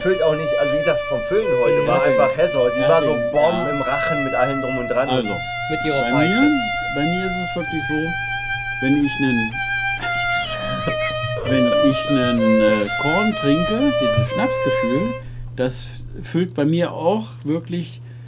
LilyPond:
\new Staff \with { instrumentName = "violin" } { \time 4/4 \tempo 4 = 126 d''2. b'4 | c''4 d''2 e''4~ | e''2. f''4~ | f''1 |
g''2. gis''4 | g''4 f''4 dis''2 | d''4 dis''4 c''4 f''4 | dis''4 d''4 c''2 | }